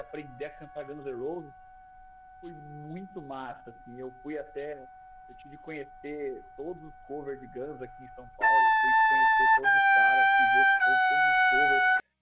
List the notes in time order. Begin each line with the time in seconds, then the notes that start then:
0.00 F#5
8.41 A5
9.62 G5
10.79 F#5